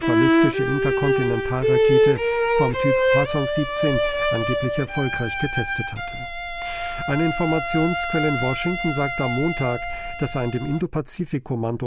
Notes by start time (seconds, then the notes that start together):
0.01 E4
0.53 G4
1.61 A4
2.17 A#4
2.73 C5
3.25 D5
4.87 G5
5.96 F5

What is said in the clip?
ballistische Interkontinentalrakete vom Typ Hwasong 17 angeblich erfolgreich getestet hatte. Eine Informationsquelle in Washington sagte am Montag, dass ein dem Indo-Pazifik-Kommando